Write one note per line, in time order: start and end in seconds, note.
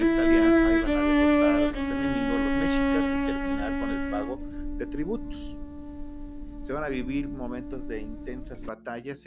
0.00 0.86 E4
0.86 1.73 D4
1.74 4.34 C#4
4.34 8.69 D4